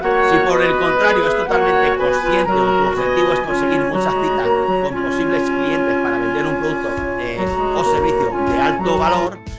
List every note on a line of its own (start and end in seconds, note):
0.00 0.47 A#3
0.00 0.97 F#4
0.00 0.52 C#5
0.00 0.48 F#5
0.47 1.45 B3
0.47 1.22 D#5
0.54 1.49 B4
0.97 1.46 G#4
1.26 1.45 E5
1.45 1.96 A#3
1.45 2.21 F#4
1.45 1.98 C#5
1.45 1.94 F#5
1.97 2.46 B3
1.97 2.46 B4
1.97 2.44 G#5
2.21 2.46 F4
2.44 2.94 F#3
2.44 3.44 F#4
2.44 2.95 A#4
2.44 2.93 A#5
2.94 3.43 B3
2.94 3.47 D#5
2.94 3.92 G#5
3.45 3.92 C#4
3.45 3.90 F4
3.45 9.27 C#5
3.90 4.14 F#3
3.90 4.88 F#4
3.90 4.90 A#5
4.14 4.38 G#3
4.43 4.66 A#3
4.66 4.89 F#3
4.89 7.33 C#4
4.89 7.35 F4
4.89 7.35 G#5
7.35 7.57 F#3
7.35 8.30 F#4
7.35 8.31 A#5
7.57 7.82 G#3
7.83 8.32 A#3
8.30 8.78 C#4
8.30 8.79 F4
8.30 8.79 G#5
8.78 9.26 F#3
8.78 9.04 F#4
8.78 9.27 A#5
9.08 9.27 F4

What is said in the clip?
Si por el contrario es totalmente consciente o tu objetivo es conseguir muchas citas con posibles clientes para vender un producto eh, o servicio de alto valor,